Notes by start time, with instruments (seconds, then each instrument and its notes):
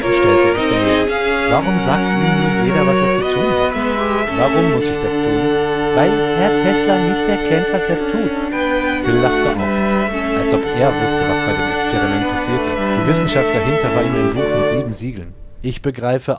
0.00 cello A#3, viola F4, violin A#4 C#5
0.54 cello C4, viola D#4, violin D#5
0.79 violin G#4
1.06 viola C#4, cello C#4, violin F5
1.60 cello F#3, violin A#4 F#5
2.67 viola F#4, violin C#5
3.20 cello B3, violin B4 D#5
3.73 cello G#3, viola B3, violin E5
3.97 viola G4
4.25 cello A3, viola C#4, violin A4
4.79 cello D3, viola D4, violin F#5
7.43 cello D4
7.98 cello C#4
8.51 cello B3, violin B4 G5
9.02 cello A3, violin F#4 F#5
9.56 cello G3, violin B4 E5
10.07 cello A3, viola C#4, violin A4
10.63 cello D3, viola D4, violin F#5
11.67 cello D4
11.97 cello C#4
12.21 cello B3, violin B4
12.51 cello A3
12.74 cello G3, violin E5
13.02 cello E3
13.30 cello A3, violin A4
13.81 cello A2, viola C#4
14.10 violin G4
14.34 cello D3, viola A3, violin F#4 D5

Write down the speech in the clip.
und stellte sich daneben. Warum sagt ihm nur jeder, was er zu tun hatte? Warum muss ich das tun? Weil Herr Tesla nicht erkennt, was er tut. Bill lachte auf. Als ob er wusste, was bei dem Experiment passierte. Die Wissenschaft dahinter war ihm ein Buch mit sieben Siegeln. Ich begreife